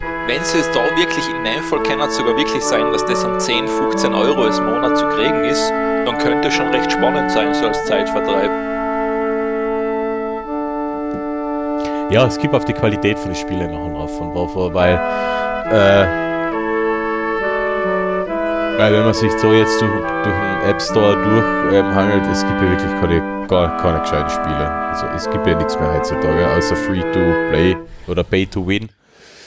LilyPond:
<<
  \new Staff \with { instrumentName = "flute" } { \time 4/4 \tempo 4 = 69 b'2 cis''4 d''4 | cis''4 d''4 e''4 fis''4~ | fis''4 e''2. | fis''1~ |
fis''4 e''2 cis''4 | d''4 e''8 d''8 cis''2 | d''4 b'2 d''4~ | d''4 c''2 b'4 | }
  \new Staff \with { instrumentName = "oboe" } { \time 4/4 gis'2 a'2~ | a'1~ | a'1~ | a'1~ |
a'4 b'4 gis'4 a'4~ | a'4 b'4 a'4 g'4 | a'4 g'2 e'4~ | e'2 a'4 gis'4 | }
  \new Staff \with { instrumentName = "clarinet" } { \time 4/4 e'2. fis'4 | e'4 d'4. cis'8 d'4~ | d'4 cis'2. | d'1~ |
d'4 b4 e'2 | fis'4 e'2. | d'2. b4~ | b4 a8 b8 c'8 d'8 e'4 | }
  \new Staff \with { instrumentName = "bassoon" } { \time 4/4 e2 a4 d8 fis8 | a8 g8 fis8 d8 a4 d8 e8 | fis8 d8 a2. | d'1~ |
d'4 gis4 e4 a4 | gis8 fis8 gis4 a4 e4 | fis4 g2 gis4~ | gis4 a4 a,4 e4 | }
>>